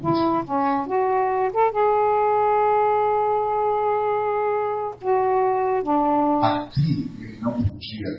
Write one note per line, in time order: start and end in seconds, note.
0.00 0.43 E4
0.44 0.86 C#4
0.86 1.51 F#4
1.53 1.71 A4
1.71 4.95 G#4
5.01 5.83 F#4
5.83 6.69 D4